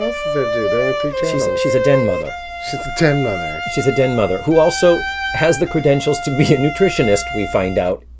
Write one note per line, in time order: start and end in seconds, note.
0.00 1.11 D5
1.11 2.24 C5
2.26 4.50 F5
4.50 5.63 G5
5.66 7.92 F5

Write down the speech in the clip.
else is there to do? There are only three channels. She's she's a den mother. She's a den mother. She's a den mother who also has the credentials to be a nutritionist. We find out